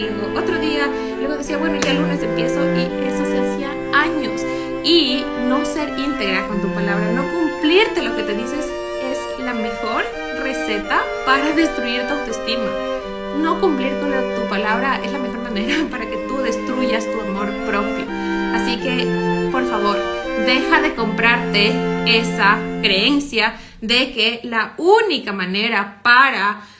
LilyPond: <<
  \new Staff \with { instrumentName = "violin" } { \time 4/4 \tempo 4 = 83 a'2 b'4 c''4 | b'4 c''2 d''4 | e''4 a''2. | ais''4 f''4 g''4 f''4 |
g''4 dis''4 d''2~ | d''2 c''2 | f''4 g''4 a''4 g''4~ | g''4 f''2. | }
  \new Staff \with { instrumentName = "violin" } { \time 4/4 e'4. fis'8 g'2~ | g'1~ | g'8 c''2~ c''8 d''4~ | d''2 dis''4 d''4~ |
d''4 c''4 b'2~ | b'2 c''2~ | c''4 ais'4 a'4 d''4 | c''8 g'8 a'2. | }
  \new Staff \with { instrumentName = "viola" } { \time 4/4 c'2 d'4 e'4 | d'4 e'2 d'4 | c'4 f'2.~ | f'4 ais'2 gis'4 |
g'1~ | g'4. f'8 dis'2 | c'4 e'4 f'2 | e'4 c'2. | }
  \new Staff \with { instrumentName = "cello" } { \time 4/4 a,4 a4 g8 f8 e8 f8 | g4 c2 b4 | c'4 f4 f'8 e'8 d'8 c'8 | ais2 dis'4 ais4 |
b4 c'4 g2~ | g2 gis2 | a4 g4 f4 ais4 | c'4 f2. | }
>>